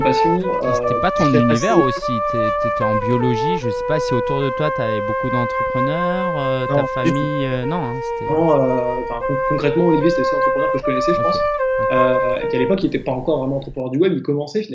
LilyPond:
\new Staff \with { instrumentName = "flute" } { \time 4/4 \tempo 4 = 150 a'4 b'8 cis''8 d''2 | cis''4 d''2 c''8 b'8 | a'4 b'2 c''4~ | c''1~ |
c''2. ais'4~ | ais'2. c''4 | ais'4 c''2 d''4~ | d''4 c''2 ais'4 | }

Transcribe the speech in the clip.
passion. c'était pas ton univers aussi, t'étais en biologie, je sais pas si autour de toi t'avais beaucoup d'entrepreneurs, ta famille, non, hein, c'était. Non, concrètement, Olivier c'était le seul entrepreneur que je connaissais, je pense. Euh, et à l'époque, il n'était pas encore vraiment entrepreneur du web, il commençait, il